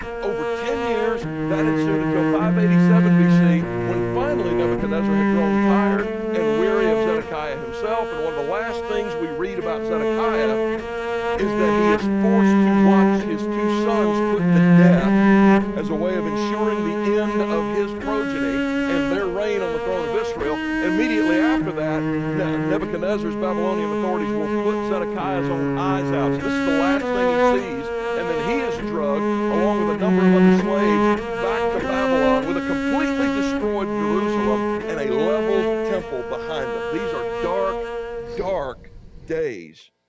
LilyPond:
\new Staff \with { instrumentName = "cello" } { \time 4/4 \tempo 4 = 50 ais4 dis4 f4 ais,4 | g4 a4 ais2 | a4 ais8 gis8 g4 gis4 | f8 g8 gis2 cis'4 |
ais4 dis'4 dis4 gis4~ | gis4 cis4 cis'8 b8 ais4 | gis4 fis8 gis8 ais8 c'8 cis'4 | gis4 a4 ais2 | }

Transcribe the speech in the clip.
Over 10 years, that ensued until 587 BC, when finally Nebuchadnezzar had grown tired and weary of Zedekiah himself. And one of the last things we read about Zedekiah is that he is forced to watch his two sons put to death as a way of ensuring the end of his progeny and their reign on the throne of Israel. And immediately after that, Nebuchadnezzar's Babylonian authorities will put Zedekiah's own eyes out. So this is the last thing he sees. And then he is drugged, along with a number of other slaves, back to Babylon with a completely destroyed Jerusalem and a leveled temple behind them. These are dark, dark days